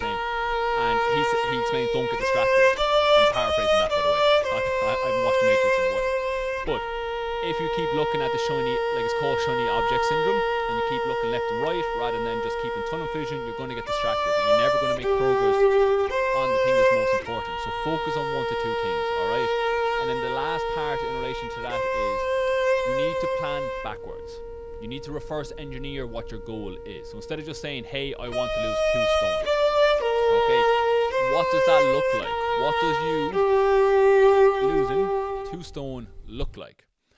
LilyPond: \new Staff \with { instrumentName = "violin" } { \time 4/4 \tempo 4 = 54 ais'2 c''8 d''8 dis''8 d''8 | c''2 ais'2~ | ais'1~ | ais'8 d''4 g'4 c''4 ais'8~ |
ais'2.~ ais'8 c''8~ | c''4. ais'2~ ais'8~ | ais'4. dis''4 d''8 ais'4 | c''4 ais'4 g'2 | }